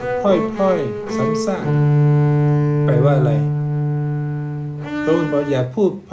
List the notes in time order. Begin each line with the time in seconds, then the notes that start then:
0.00 B3
0.30 A3
0.54 G#3
1.09 A3
1.63 D3
4.84 D4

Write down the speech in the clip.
พร่อยๆซ้ำซากแปลว่าอะไรพระองค์บอกอย่าพูด